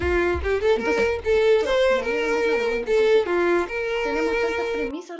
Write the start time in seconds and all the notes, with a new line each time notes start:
0.00 F4
0.43 G4
0.61 A4
0.79 A#4
1.24 A4
1.65 C5
2.01 A#4
2.86 A4
3.26 F4
3.68 A#4